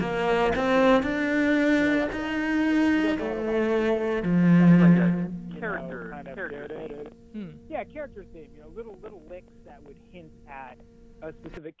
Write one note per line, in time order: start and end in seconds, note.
0.00 0.53 A#3
0.56 1.02 C4
1.02 2.08 D4
2.12 3.17 D#4
3.18 4.22 A3
4.22 5.26 F3
5.26 11.57 A#3